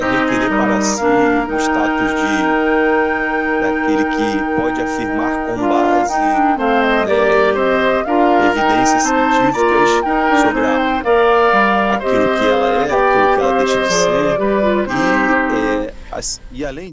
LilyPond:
<<
  \new Staff \with { instrumentName = "flute" } { \time 4/4 \tempo 4 = 121 dis''2 f''4 g''4~ | g''1~ | g''2.~ g''16 f''8.~ | f''16 g''4 f''8 dis''8 d''4 dis''8.~ |
dis''16 f''4 g''4 a''4 ais''8.~ | ais''16 g''4 gis''8 g''8 f''4.~ f''16~ | f''16 dis''4 f''8. g''4 f''8 dis''8 | d''2 c''2 | }
  \new Staff \with { instrumentName = "oboe" } { \time 4/4 g'8 gis'8 ais'2.~ | ais'1~ | ais'1~ | ais'4~ ais'16 c''4 d''4 c''8.~ |
c''16 ais'2 c''4 d''8.~ | d''16 ais'4 c''4 d''4.~ d''16~ | d''16 c''4.~ c''16 d''4 c''4~ | c''4 b'4 g'2 | }
  \new Staff \with { instrumentName = "clarinet" } { \time 4/4 dis'2 d'4 dis'4~ | dis'1~ | dis'2.~ dis'16 f'8.~ | f'16 dis'8 d'8 c'4 g'4.~ g'16~ |
g'16 f'4 dis'2 f'8.~ | f'16 dis'2 ais'4.~ ais'16~ | ais'16 g'8. gis'4 g'2 | gis'4 g'8 f'8 dis'2 | }
  \new Staff \with { instrumentName = "bassoon" } { \time 4/4 c'4 g4 ais4 dis4~ | dis1~ | dis2~ dis16 dis'4 d'8.~ | d'16 dis'4 a4 ais4 c'8.~ |
c'16 d'4 dis'4 c'4 ais8.~ | ais16 dis'8 d'8 c'4 ais4 g8.~ | g16 c'4.~ c'16 b4 c'4 | f4 g4 c'2 | }
>>